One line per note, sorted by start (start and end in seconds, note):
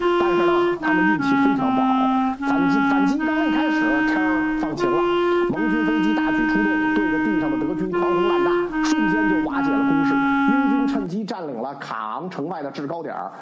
0.00 0.78 F4
0.79 1.18 D#4
1.18 1.56 C#4
1.56 2.35 C4
2.39 3.16 C#4
3.16 4.74 D#4
4.77 5.52 F4
5.52 7.89 D#4
7.89 8.68 F4
8.68 9.47 D#4
9.48 11.06 C#4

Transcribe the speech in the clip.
但是呢，他们运气非常不好。反击反击刚一开始，天儿放晴了，盟军飞机大举出动，对着地上的德军狂轰滥炸，瞬间就瓦解了攻势。英军趁机占领了卡昂城外的制高点。